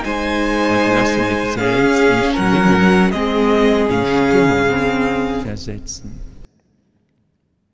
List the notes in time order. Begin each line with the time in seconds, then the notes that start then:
0.00 G#3 D#4 C5 G#5
1.56 C#4 G#4 F5
2.33 F#3 A#4 F#5
3.11 G#3 C4 G#4 D#5
3.87 C#3 C#4 F5
4.68 C4